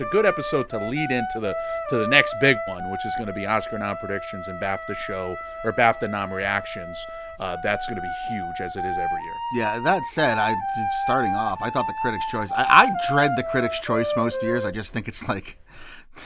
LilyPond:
\new Staff \with { instrumentName = "flute" } { \time 4/4 \tempo 4 = 130 d''4. e''8 fis''4 e''4 | d''4 e''4 fis''4 e''4~ | e''1~ | e''1 |
fis''2. g''4 | ais''2 a''4 g''4~ | g''4 a''2 g''4 | f''4 e''4 d''4 c''4 | }